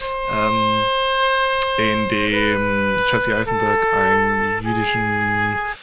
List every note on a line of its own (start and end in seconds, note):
0.00 2.29 C5
2.32 3.46 B4
3.46 4.61 A4
4.64 5.76 G#4